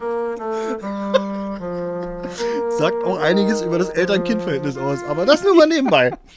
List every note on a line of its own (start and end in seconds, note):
0.00 0.38 A#3
0.38 0.78 A3
0.81 1.59 G3
1.59 2.37 F3
2.37 3.15 A#3
3.15 3.94 D#3
3.96 4.73 F3
4.73 5.52 F4